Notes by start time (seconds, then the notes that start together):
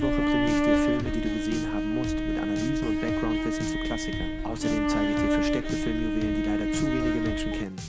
0.00 D4
1.05 D#4
4.60 D4
5.63 D#4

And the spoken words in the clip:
Woche bringe ich dir Filme, die du gesehen haben musst, mit Analysen und Backgroundwissen zu Klassikern. Außerdem zeige ich dir versteckte Filmjuwelen, die leider zu wenige Menschen kennen.